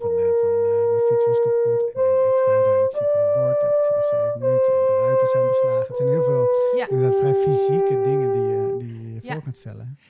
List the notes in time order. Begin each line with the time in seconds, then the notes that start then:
0.00 A#4
1.95 C5
2.94 D5
4.41 C5
5.90 B4
6.87 G4